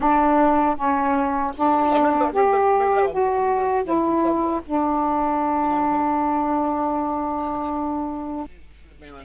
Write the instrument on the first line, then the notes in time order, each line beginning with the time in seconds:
saxophone
0.00 D4
0.76 C#4
1.56 D4
2.32 G4
3.09 F#4
3.84 E4
4.65 D4